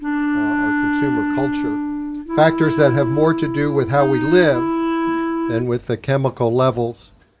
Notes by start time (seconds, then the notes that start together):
0.00 D4
2.25 E4
3.95 D#4
4.50 E4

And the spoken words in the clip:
uh, our consumer culture. Factors that have more to do with how we live than with the chemical levels